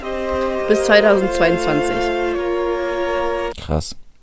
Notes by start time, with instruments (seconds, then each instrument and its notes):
0.00 cello C4, viola G4, violin C5 D#5
0.61 cello A#3
1.19 cello A3, viola F4, violin F5
2.33 cello A#3, violin A#4 C#5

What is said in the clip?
bis 2022. Krass.